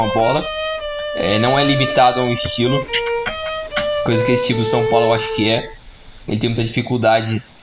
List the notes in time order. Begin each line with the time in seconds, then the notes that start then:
0.00 C5
0.19 A#4
0.40 D#5
0.80 D5
2.64 C5
2.87 A#4
3.26 D#5
3.71 D5
4.09 B4
4.50 A4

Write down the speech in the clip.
a bola, é, não é limitado a um estilo, coisa que esse time do São Paulo eu acho que é. Ele tem muita dificuldade